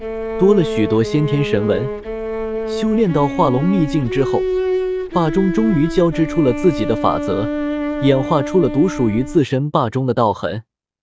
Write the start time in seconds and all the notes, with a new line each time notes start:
0.00 A3
1.01 G#3
2.04 A3
3.07 C#4
4.05 F#4
5.11 E4
6.10 D4